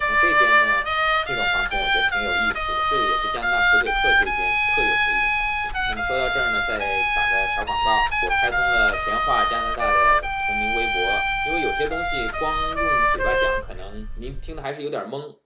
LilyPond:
\new Staff \with { instrumentName = "oboe" } { \time 4/4 \tempo 4 = 141 d''2 dis''4 f''4 | g''4 f''4 dis''2 | f''4 g''4 gis''2~ | gis''4. fis''8 f''2 |
gis''2 ais''4 gis''8 g''8 | f''4 dis''2 d''4 | g''1 | f''4 dis''4 d''4 c''4 | }